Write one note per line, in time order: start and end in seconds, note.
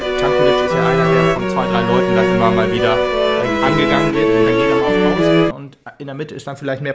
0.00 0.70 B3
0.00 0.67 F#4
0.00 1.04 B4
0.00 0.69 D5
0.67 1.36 E3
0.67 1.34 G4
0.67 1.39 E5
1.04 1.37 C#5
1.34 2.74 F#3
1.34 3.41 F#4
1.34 2.75 A#4
1.34 2.77 C#5
2.75 3.10 B3
2.75 4.12 B4
2.75 3.43 D5
3.10 3.44 A3
3.43 4.14 G#3
3.43 4.83 E4
3.43 4.12 E5
4.12 4.48 A3
4.12 5.16 A4
4.12 4.82 C#5
4.50 4.84 C#4
4.83 5.16 F#3
4.83 5.17 D4
4.83 5.51 D5
5.16 5.50 E3
5.16 5.51 E4
5.16 5.51 G#4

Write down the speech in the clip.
Tankulic ist ja einer, der von zwei, drei Leuten dann immer mal wieder angegangen wird mhm. und dann geht er mal auf Außen und in der Mitte ist dann vielleicht mehr